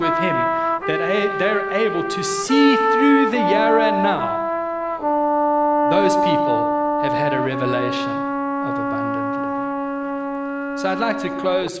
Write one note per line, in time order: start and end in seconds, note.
0.00 0.81 E4
0.81 2.47 G4
2.48 3.32 A4
3.32 4.16 D4
4.18 5.00 E4
5.00 7.49 D4
7.49 11.66 C#4